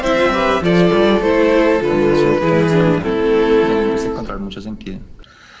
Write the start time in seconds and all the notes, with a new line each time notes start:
0.00 C4 E4 C5 E5
0.17 F4
0.32 G4 B4
0.60 F3 F4 A4 D5
0.93 G3
1.20 A3 E4 C5
1.79 D3 F4 B4
2.40 E3 E4 G#4
2.71 D4
3.01 A3 C4 E4 A4